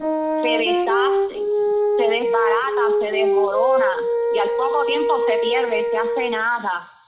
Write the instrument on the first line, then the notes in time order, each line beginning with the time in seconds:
horn
0.00 D#4
0.65 F4
0.86 G4
1.34 G#4
2.19 A#4
2.63 G#4
3.08 G4
3.50 C5
3.94 A#4